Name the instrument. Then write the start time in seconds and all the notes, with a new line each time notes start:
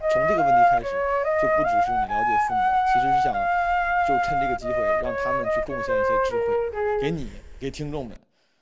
flute
0.00 D#5
0.37 F5
0.82 C#5
1.23 D#5
1.64 F5
1.84 F#5
2.08 G#5
2.48 F#5
3.32 F5
4.61 D#5
5.04 C#5
5.43 D#5
5.68 C#5
5.88 C5
6.30 A#4
6.72 G#4